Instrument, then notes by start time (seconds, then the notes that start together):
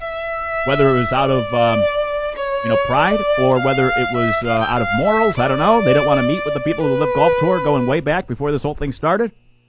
violin
0.00 E5
1.16 D5
2.36 C#5
2.93 D5
3.55 F5
4.14 E5
4.44 F5
4.59 G5
4.76 F5
5.03 E5
5.36 D5
6.79 B4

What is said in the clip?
whether it was out of um, you know pride or whether it was uh, out of morals. I don't know. They don't want to meet with the people who LIV Golf Tour going way back before this whole thing started.